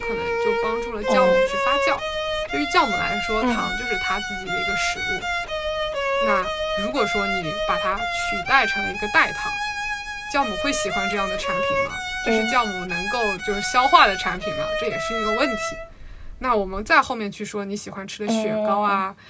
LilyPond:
\new Staff \with { instrumentName = "violin" } { \time 4/4 \tempo 4 = 121 ais'2 c''4 cis''4 | dis''4 f''2 fis''4~ | fis''4 f''4 fis''8 f''8 dis''4 | cis''4 dis''4 f''4 dis''4 |
f''4 g''4 gis''2~ | gis''4 dis''4 f''8 dis''8 cis''4 | fis''2 gis''4 fis''4~ | fis''4 dis''4 e''2 | }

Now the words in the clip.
可能就帮助了酵母去发酵。对于酵母来说，糖就是它自己的一个食物。那如果说你把它取代成了一个代糖，酵母会喜欢这样的产品吗？这是酵母能够就是消化的产品吗？这也是一个问题。那我们再后面去说你喜欢吃的雪糕啊、